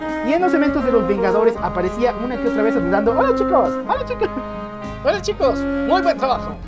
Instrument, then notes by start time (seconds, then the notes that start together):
bassoon
0.00 D#4
0.40 C#4
0.79 C4
1.16 A#3
1.53 G#3
2.31 C#4
3.07 C4
3.84 G#3
5.39 C#4
6.16 G#3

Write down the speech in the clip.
Y en los eventos de los Vengadores aparecía una que otra vez saludando. ¡Hola chicos! ¡Hola chicos! Hola chicos, muy buen trabajo.